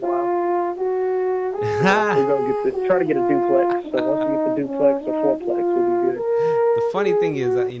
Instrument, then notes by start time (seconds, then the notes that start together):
horn
0.01 F4
0.77 F#4
1.53 G#4
2.73 F#4
3.06 F4
3.84 D#4
4.63 C#4
5.00 D#4
5.40 F4
6.16 A#4
6.93 G#4
7.31 F#4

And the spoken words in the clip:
while. we're gonna get this. Try to get a duplex. So once we get the duplex or fourplex, we'll be good. The funny thing is, you